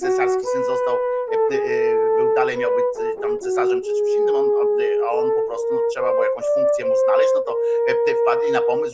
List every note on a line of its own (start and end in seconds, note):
0.01 0.43 F#4
0.43 1.28 B4
1.28 1.49 A4
1.49 1.67 G#4
1.67 2.52 A4
2.52 2.95 B4
2.96 3.17 A4
3.18 3.39 G#4
3.41 3.82 F#4
3.82 5.09 G#4
5.09 5.51 A4
5.54 5.95 A#4
5.95 6.38 C5
6.39 6.81 D5
6.81 7.45 C5
7.45 8.93 A#4